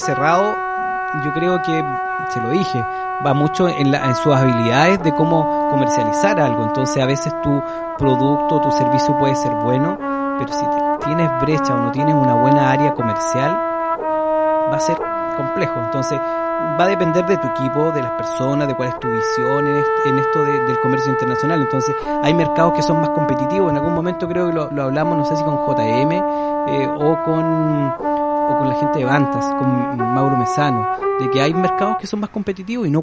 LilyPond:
\new Staff \with { instrumentName = "trombone" } { \time 4/4 \tempo 4 = 60 fis'1 | e'4 d'2 e'4 | d'2 cis'8 d'8 e'8 cis'8 | d'4 e'4 dis'4 e'4~ |
e'2. a'4~ | a'2 d'2 | e'4 d'2 e'4 | d'4 cis'4 fis'4 g'8 fis'8 | }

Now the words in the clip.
cerrado, yo creo que, se lo dije, va mucho en, la- en sus habilidades de cómo comercializar algo. Entonces a veces tu producto, tu servicio puede ser bueno, pero si te- tienes brecha o no tienes una buena área comercial, va a ser complejo. Entonces, va a depender de tu equipo, de las personas, de cuál es tu visión en, est- en esto de- del comercio internacional. Entonces, hay mercados que son más competitivos. En algún momento creo que lo, lo hablamos, no sé si con JM eh, o con o con la gente de Bantas, con Mauro Mesano, de que hay mercados que son más competitivos y no